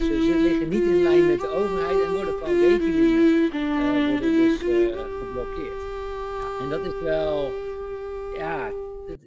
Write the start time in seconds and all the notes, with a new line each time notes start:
0.00 E4
0.73 F4
1.39 G4
2.46 F4
2.79 E4
3.52 D4
4.22 E4
4.61 F4
4.93 G4